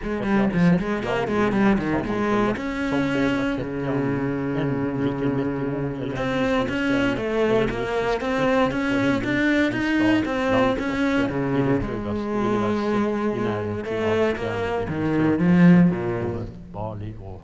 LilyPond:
\new Staff \with { instrumentName = "cello" } { \time 4/4 \tempo 4 = 117 gis8 g8 f8 gis8 ais8 gis8 g8 dis8 | gis4 cis'2 cis4~ | cis1 | c'4 cis'4 a4 ais4 |
c'4 cis'4 d'4 dis'4 | c'4 cis'4 cis4 gis4~ | gis2. a4 | ais4 dis4 f4 ais,4 | }